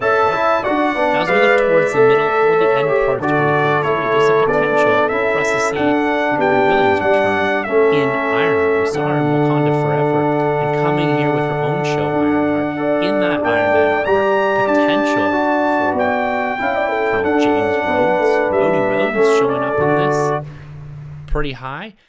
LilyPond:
<<
  \new Staff \with { instrumentName = "trumpet" } { \time 4/4 \tempo 4 = 94 a''4 fis''4 f''8 e''4.~ | e''4 d''4 cis''4 d''4 | e''4 fis''4 g''4 fis''4 | e''2 fis''2~ |
fis''1~ | fis''4 g''4 ais''4 a''4~ | a''4 g''2 fis''4~ | fis''4 e''4. d''4. | }
  \new Staff \with { instrumentName = "horn" } { \time 4/4 e''4 d''2. | cis''4 a'2.~ | a'2 g'4 d''4 | a'1~ |
a'1 | d''1~ | d''2 f''16 d''16 a'4. | b'2 a'2 | }
  \new Staff \with { instrumentName = "trombone" } { \time 4/4 a'8 e'8 fis'8 d'8 b'4 a'4~ | a'8 g'8 fis'4 e'4 d'4 | e'4 d'2. | cis'2 d'2~ |
d'1 | a'4 d'4 g'2 | fis'2 e'4 d'4~ | d'2 cis'4 fis'4 | }
  \new Staff \with { instrumentName = "tuba" } { \time 4/4 cis'4 d'8 b8 gis4 a4~ | a4 d4 a4 b4 | cis'4 d'4 b4 g4 | a2 d2~ |
d2. d'4~ | d'4 ais8 a8 g4 d'4~ | d'4 b4 cis'4 d'8 cis'8 | b8 a8 g4 a4 d4 | }
>>